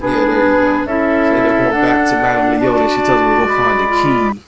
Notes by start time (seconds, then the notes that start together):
0.00 B3 D4 G#4 B4
0.84 C#4 E4 A4 E5
1.71 D4 F#5
2.58 F#4 D5 A5
3.44 G#3 B5
3.87 F4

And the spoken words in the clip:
Yeah, there you go. So they're going back to Madame Leota, and she tells them to go find the key.